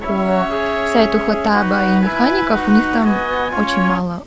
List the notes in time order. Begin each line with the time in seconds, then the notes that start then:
0.00 C#4 E4 C#5 E5
0.26 F#4
0.49 G#4
1.52 D#4 F#4 B4 F#5
2.01 E4 G#5
2.50 D#4 F#4 F#5
3.03 B3 D#5 G#5
3.50 C#4 F4 C#5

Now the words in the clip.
по сайту Хатаба и механиков, у них там очень мало